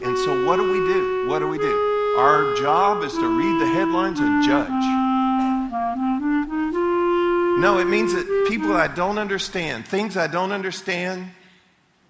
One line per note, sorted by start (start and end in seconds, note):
0.00 1.55 F#4
1.55 3.10 G#4
3.12 4.13 E4
4.13 4.65 D4
4.66 5.69 C4
5.69 5.94 A#3
5.94 6.19 C4
6.19 6.45 D4
6.46 6.71 D#4
6.71 8.25 F4
8.25 8.51 G4
8.55 8.81 D#4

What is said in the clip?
And so, what do we do? What do we do? Our job is to read the headlines and judge. No, it means that people I don't understand, things I don't understand,